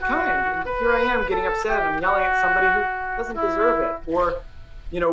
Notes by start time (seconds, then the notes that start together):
0.00 F#4
0.65 B4
1.31 A4
1.67 G4
2.01 F#4
3.34 E4